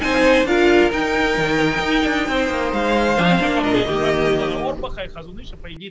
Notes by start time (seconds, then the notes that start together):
0.00 C4 D#4 C5 G#5
0.44 D4 F4 A#4 F5
0.91 D#4 G5
1.37 D#3
1.79 D#4
2.05 D4
2.28 C4 C5
2.50 A#3
2.72 G#3 F5
3.17 F3 D4
3.28 C4
3.39 A#3 D4
3.63 A#2 A#4 D#5
3.73 G#4
3.84 D#3 A#3 G4